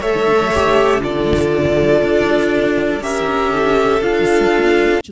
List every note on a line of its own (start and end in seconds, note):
0.00 1.01 A3
0.00 0.52 A4
0.00 1.00 C#5
0.00 1.01 E5
0.54 1.00 G4
1.00 2.02 D3
1.00 3.00 F4
1.00 3.02 A4
1.00 3.02 D5
2.02 3.00 D4
3.00 4.00 C#4
3.00 4.01 G4
3.00 3.52 A#4
3.00 4.02 E5
3.52 5.01 A4
4.01 5.01 D4
4.01 5.01 F4
4.01 5.01 F5